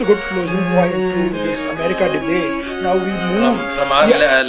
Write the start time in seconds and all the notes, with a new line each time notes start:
0.00 A#3 A#4 C#5 F#5
0.45 F3 G#4 G#5
0.87 F#3 F#4 A#5
1.11 F4
1.32 G#3 D#4 C5 G#5
1.55 A#3 C#5
1.75 C4 G#4 D#5
1.98 F#4
2.19 C#4 E4 C#5
2.65 F#4 D#5 F#5
3.09 C4 G#4
3.54 C#4 C#5 F5
3.97 C4 A#4 F#5
4.20 A#3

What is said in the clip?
a good closing point to this America debate. Now we move from, from our Yeah. le-